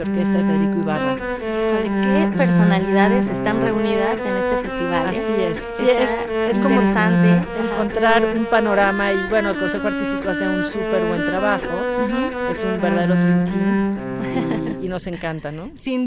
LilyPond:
\new Staff \with { instrumentName = "cello" } { \time 4/4 \tempo 4 = 129 g2 c'8 b8 a4 | g4 f4 g4 c4 | a4 b4 c'4 a4 | ais4. a8 g4 f4 |
ais4 a4 ais4 f'4 | e'8 d'8 cis'4 d'4 a4 | d'8 c'8 b4 c'8 b8 a8 g8 | f4 g4 c2 | }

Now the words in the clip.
orquesta de Federico Ibarra. Híjole, qué personalidades están reunidas en este festival. ¿eh? Así es. es, interesante. encontrar un panorama y bueno, el Consejo Artístico hace un súper buen trabajo. Es un verdadero Dream Team y, nos encanta, ¿no? Sin